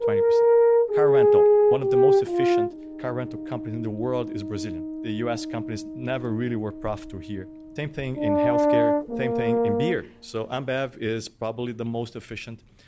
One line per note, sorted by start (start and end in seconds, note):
0.00 0.88 A#4
0.88 1.79 G#4
1.79 2.25 G4
2.25 2.70 F4
2.70 8.14 D#4
8.14 9.05 D4
9.08 9.99 A#3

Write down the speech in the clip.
20%. Car rental, one of the most efficient car rental companies in the world is Brazilian. The US companies never really were profitable here. Same thing in healthcare, same thing in beer. So Ambev is probably the most efficient